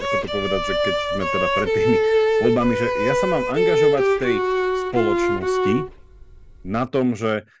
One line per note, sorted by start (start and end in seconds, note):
0.00 0.23 C#5
0.27 1.20 D5
1.20 1.65 C#5
1.65 2.58 A4
2.59 3.53 B4
3.54 3.97 A4
3.97 4.21 G4
4.23 4.93 F#4
4.94 5.41 F4
5.41 5.88 F#4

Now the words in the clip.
ako to povedať, že keď sme teda pred tými voľbami, že ja sa mám angažovať v tej spoločnosti na tom, že